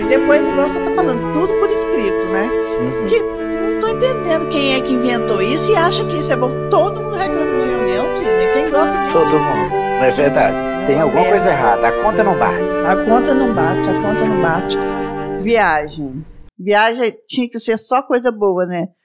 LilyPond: <<
  \new Staff \with { instrumentName = "flute" } { \time 4/4 \tempo 4 = 124 a'2 b'4 cis''4~ | cis''2. e''4 | d''1~ | d''1~ |
d''4 fis''4 g''8. a''4~ a''16 | g''4 e''2 f''4 | d''4 c''4 d''4 ais'4 | a'2 g'2 | }
  \new Staff \with { instrumentName = "viola" } { \time 4/4 e'4 fis'8 a'4 gis'8 a'4~ | a'2. e'4 | fis'1~ | fis'2. a'4 |
b'4 c''4 d''4.~ d''16 c''16 | b'4 c''2.~ | c''8 ais'8 a'2 g'4~ | g'4 fis'4 d'2 | }
  \new Staff \with { instrumentName = "cello" } { \time 4/4 cis'2 e'2~ | e'2. a4~ | a1~ | a2. fis'4~ |
fis'8 g'8 a'4 d'8 g'4 fis'8 | g'2. f'4~ | f'2 d'2 | dis'4 d'8 c'8 ais2 | }
  \new Staff \with { instrumentName = "tuba" } { \time 4/4 a8 gis8 fis4 e4 a4~ | a1 | d1~ | d2. d'8 cis'8 |
b4 a4 g4 d4 | g4 c'4. ais8 a4 | ais4 f4 fis4 g4 | c4 d4 g2 | }
>>